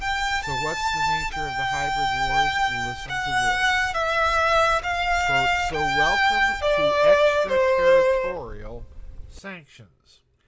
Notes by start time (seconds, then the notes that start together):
0.00 G5
0.43 A5
1.31 G5
3.09 F#5
3.93 E5
4.83 F5
5.73 G5
6.61 D5
7.48 C5